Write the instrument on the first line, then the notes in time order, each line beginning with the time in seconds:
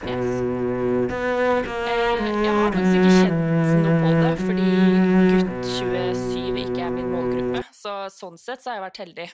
cello
0.04 B2
1.09 B3
1.66 A#3
2.18 G#3
2.73 F#3
3.27 E3
4.37 F#3
5.47 B2